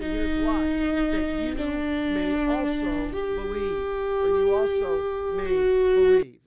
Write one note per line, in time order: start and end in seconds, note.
0.00 1.56 D#4
1.57 3.12 D4
3.13 5.45 G4
5.45 6.23 F#4